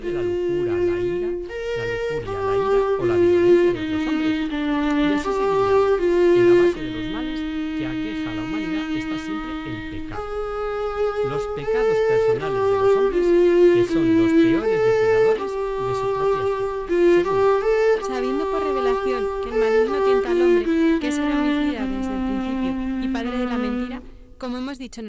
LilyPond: \new Staff \with { instrumentName = "viola" } { \time 4/4 \tempo 4 = 80 f'2 ais'4 g'4 | f'4 dis'4 d'4 g'4 | f'4 dis'2.~ | dis'4. gis'2 a'8~ |
a'8 g'4 f'4 e'4 a'8~ | a'8 g'2 f'8 g'8 a'8 | g'2 a'8 g'8 f'8 e'8 | d'4 c'2 b4 | }